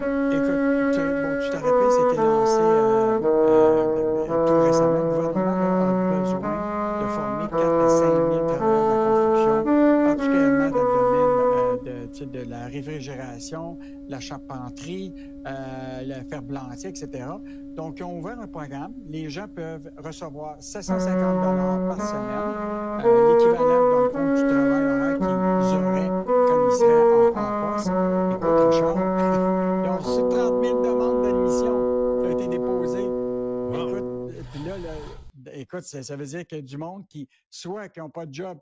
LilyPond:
\new Staff \with { instrumentName = "bassoon" } { \time 4/4 \tempo 4 = 56 cis'4. b8 a4 dis4 | e4 fis4 gis4 e4 | a4 d'8 cis'8 b4 cis'4~ | cis'1~ |
cis'2.~ cis'8 fis8~ | fis8 gis4 ais8 b8 cis'4 fis8~ | fis8 b8 ais8 gis8 fis8 e8 fis4 | b,1 | }